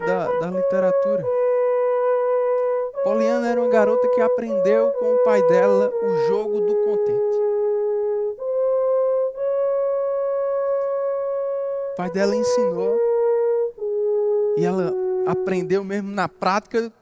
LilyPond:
\new Staff \with { instrumentName = "horn" } { \time 4/4 \tempo 4 = 122 ais'8 b'8 cis''4. b'4.~ | b'2 cis''4 b'4~ | b'4 cis''4 b'2 | ais'4 gis'2.~ |
gis'4 c''2 cis''4~ | cis''1~ | cis''8 b'16 ais'16 b'4 ais'2 | gis'2 fis'2 | }